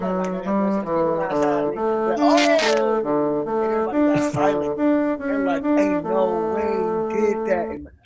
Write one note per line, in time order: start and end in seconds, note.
0.00 0.42 F#3
0.45 0.84 G3
0.84 1.27 E3
1.29 1.72 D3
1.75 2.16 A3
2.16 2.59 D4
2.59 3.02 A3
3.02 3.45 D3
3.45 3.88 A3
3.91 4.32 D4
4.32 4.75 D3
4.76 5.18 D4
5.18 5.61 C#4
5.61 6.03 D4
6.03 7.75 A3